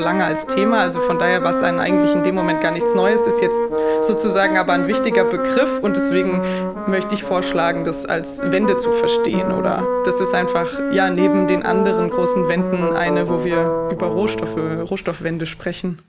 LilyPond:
\new Staff \with { instrumentName = "bassoon" } { \time 4/4 \tempo 4 = 129 dis'4 c'4 b4 c'4 | d'4 dis'4 ais2 | dis4. dis'8 cis'8 c'8 ais8 c'8~ | c'8 cis'4 fis4 gis4 cis8~ |
cis2 cis'8 b8 ais4 | fis4 b2 cis'4 | d'4 a4 b4 fis8 e8 | d8 b,8 e4 a,2 | }